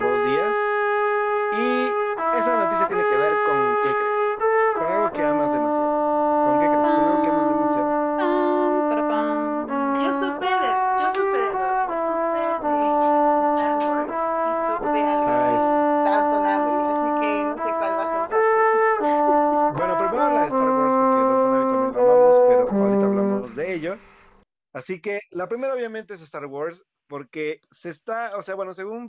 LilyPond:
\new Staff \with { instrumentName = "trombone" } { \time 4/4 \tempo 4 = 82 gis'2. e'4 | gis'2 a'8 e'8 d'4~ | d'1~ | d'4~ d'16 cis'4 fis'4 g'8 fis'16~ |
fis'16 e'4 d'2 e'8.~ | e'16 d'2.~ d'8. | e'4 a'4 d'4 e'8 d'8 | c'2 b4 g4 | }